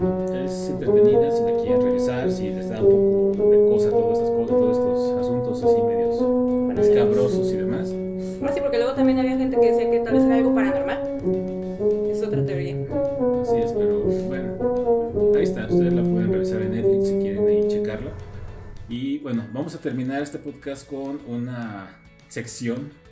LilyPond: \new Staff \with { instrumentName = "tuba" } { \time 4/4 \tempo 4 = 107 fis4. gis8 ais4 b4 | fis4 g4 gis4 ais4 | b2 ais4 b4 | gis4 fis2 cis'4 |
c'4 ais4 c'4 cis'4 | fis4 gis4 cis4 cis'8 b8 | ais8 gis8 fis4 b8 ais8 gis8 fis8 | f4 fis4 g4 gis4 | }